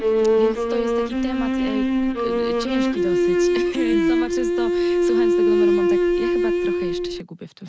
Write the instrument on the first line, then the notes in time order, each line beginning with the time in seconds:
viola
0.00 A3
0.55 A#3
1.10 C4
2.15 A#3
2.66 C4
2.93 F4
3.75 E4
4.27 F4